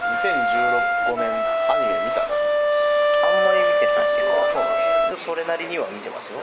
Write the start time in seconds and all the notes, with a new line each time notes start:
0.00 F5
1.15 E5
2.28 D5
4.54 E5